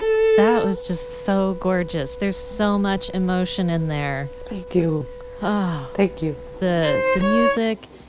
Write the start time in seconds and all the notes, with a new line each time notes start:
0.00 A4
0.73 B4
6.82 C5
7.20 C#5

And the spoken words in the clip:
That was just so gorgeous. There's so much emotion in there. Thank you. Oh, Thank you. the the music